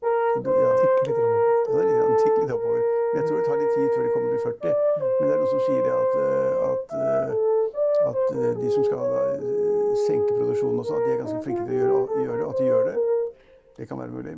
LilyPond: \new Staff \with { instrumentName = "horn" } { \time 4/4 \tempo 4 = 144 ais'4 c''4. ais'4. | a'2 ais'2~ | ais'2. d''4 | c''1~ |
c''8 e''4 a'4 d''4 c''8 | ais'8 gis'4 cis''4 gis'4.~ | gis'2 ais'4 dis'8 f'8 | g'4 a'8 ais'8 c''4 ais'4 | }